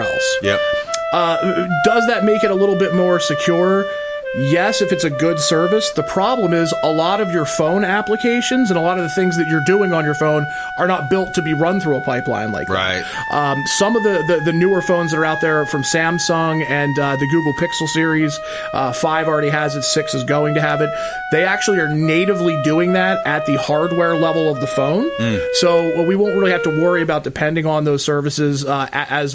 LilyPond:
\new Staff \with { instrumentName = "clarinet" } { \time 4/4 \tempo 4 = 71 c''8 d''8 e''4 f''8 e''8 d''4~ | d''4 c''4 d''4 e''4~ | e''4 fis''2.~ | fis''2.~ fis''8 a''8~ |
a''4 gis''2~ gis''8 ais''8~ | ais''4. dis''2~ dis''8 | e''4 fis''4 dis''4 e''8 dis''8 | cis''4 dis''8 cis''8 b'4 ais'4 | }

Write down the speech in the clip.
else. Yep. Uh, does that make it a little bit more secure? Yes, if it's a good service. The problem is a lot of your phone applications and a lot of the things that you're doing on your phone are not built to be run through a pipeline like right. that. Um, some of the, the, the newer phones that are out there from Samsung and uh, the Google Pixel series, uh, 5 already has it, 6 is going to have it. They actually are natively doing that at the hardware level of the phone. Mm. So well, we won't really have to worry about depending on those services uh, as